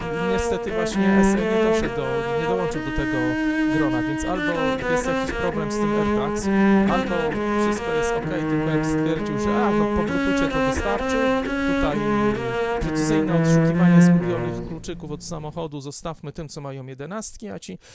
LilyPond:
\new Staff \with { instrumentName = "cello" } { \time 4/4 \tempo 4 = 131 ais4. a8 g4 a4 | ais2 dis'2~ | dis'4. d'8 c'8 b8 c'8 ais8 | gis2 g4 c'8 ais8 |
gis4 ais4 dis2 | gis2 cis'4 c'8 ais8 | c'4 cis'4 gis4 ais4 | dis4 e4 f4 ais,4 | }